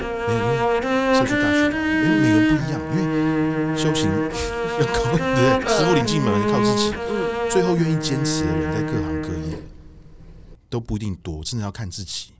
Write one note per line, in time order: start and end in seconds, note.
0.00 0.82 A#3
0.82 1.26 C4
1.28 1.71 D4
1.71 2.58 D#4
2.59 4.30 D#3
4.30 5.17 A#3
5.18 5.61 C4
5.62 6.04 A#3
6.04 6.91 G#3
6.95 7.77 A#3
7.77 9.51 D#3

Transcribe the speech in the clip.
没有，因为社区大学嘛，每每个人不一样。因为修行要靠，对不对？师傅领进门，要靠自己。嗯，最后愿意坚持的人，在各行各业都不一定多，真的要看自己。